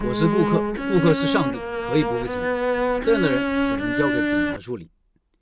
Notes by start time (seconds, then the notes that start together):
0.00 G#3
0.77 C#4
1.53 A#3
2.25 B3
3.03 C#4
3.78 D4